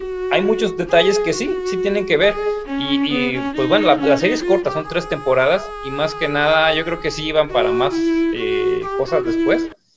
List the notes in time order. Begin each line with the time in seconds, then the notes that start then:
0.00 F#4
0.88 G#4
1.31 F#4
2.21 G#4
2.65 C#4
3.09 B3
3.33 C#4
3.54 D#4
3.98 C#4
4.19 D#4
4.40 F4
4.66 G4
4.84 G#4
7.49 F#4
7.91 E4
8.37 F#4
8.82 G4
9.07 F#4
9.24 E4